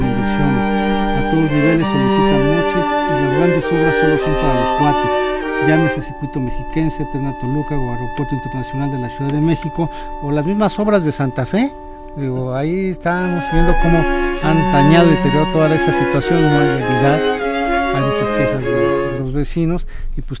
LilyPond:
<<
  \new Staff \with { instrumentName = "violin" } { \time 4/4 \tempo 4 = 100 g''2. ais''4 | a''2 g''4 a''4~ | a''4 g''4 a''2~ | a''1~ |
a''1~ | a''2 gis''2 | a''4 ais''4 gis''4 fis''4 | gis''8 fis''8 f''4 dis''4 cis''4 | }
  \new Staff \with { instrumentName = "violin" } { \time 4/4 ais'2~ ais'8 c''8 d''4~ | d''4. c''8 ais'4 dis''4 | d''4 ais'8 c''8 d''2~ | d''1~ |
d''1~ | d''2. cis''4~ | cis''2~ cis''8 b'8 ais'4 | gis'4. cis''4 c''8 gis'4 | }
  \new Staff \with { instrumentName = "viola" } { \time 4/4 d'2. g'4~ | g'4 fis'4 g'2 | fis'4 g'4 fis'2~ | fis'1~ |
fis'1~ | fis'2. f'4 | fis'2 f'4 fis'8 f'8 | dis'4 cis'8 f'16 fis'16 gis'8 dis'8 f'4 | }
  \new Staff \with { instrumentName = "cello" } { \time 4/4 g2~ g8 a8 g4 | d'2 dis'8 d'8 c'4 | d'8 dis'4. d'2~ | d'1~ |
d'1~ | d'2 cis'8 b8 cis'4 | fis2 cis'4 dis'8 cis'8 | c'4 cis'4 gis4 cis4 | }
>>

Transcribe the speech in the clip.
de inversiones. A todos niveles solicitan moches y las grandes obras solo son para los cuates. Llámese Circuito Mexiquense, Terna Toluca o Aeropuerto Internacional de la Ciudad de México o las mismas obras de Santa Fe. Digo, ahí estamos viendo cómo han dañado y deteriorado toda esa situación, no hay vialidad, hay muchas quejas de los vecinos y pues